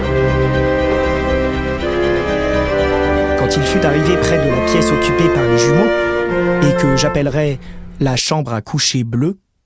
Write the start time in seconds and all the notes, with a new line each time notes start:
0.00 C3 D#4 G4 C5
0.93 C4
1.80 F4 G#4 D5
2.24 D#4
2.68 B3 D4 G4
3.57 C4 D#4 D#5
4.05 A#3
4.48 A3 F4 C5
5.36 A#3 A#4 D5
6.29 F3 C5
6.74 A4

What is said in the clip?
Quand il fut arrivé près de la pièce occupée par les jumeaux, et que j'appellerais la chambre à coucher bleue,